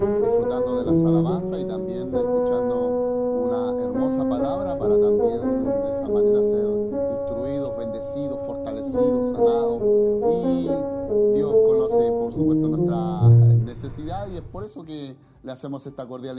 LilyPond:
\new Staff \with { instrumentName = "tuba" } { \time 4/4 \tempo 4 = 141 gis8 ais8 b4 e4 fis4~ | fis4 b2.~ | b4~ b16 c'4 cis'4 gis8.~ | gis16 ais8 c'8 cis'4 gis4.~ gis16~ |
gis16 cis'2.~ cis'8.~ | cis'4 b4 ais4 gis4 | ais8 c'8 cis'4 gis4 a4 | ais4 dis4 f4 ais,4 | }